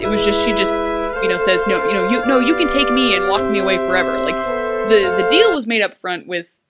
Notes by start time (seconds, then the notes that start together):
0.00 G#3 E4 B4 E5
1.10 A3 A4 C5 F5
2.22 B3 G4 D5
3.34 C4 C5 E5
4.44 B3 A4
5.01 A3 F5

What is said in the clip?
It was just she just you know says, "No, you know, you no, you can take me and lock me away forever." Like the the deal was made up front with